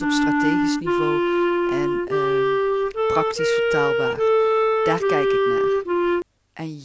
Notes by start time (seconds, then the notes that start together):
0.00 D4
0.83 F4
2.08 G4
2.94 A4
3.35 A#4
4.17 A4
5.00 G4
5.85 F4